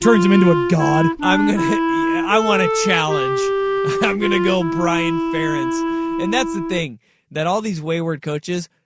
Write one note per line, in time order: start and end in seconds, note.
0.01 0.76 F4
0.76 1.14 E4
1.18 1.53 D4
1.53 2.29 E4
2.29 3.05 A4
3.07 4.18 G4
4.18 4.56 F4
4.57 6.83 E4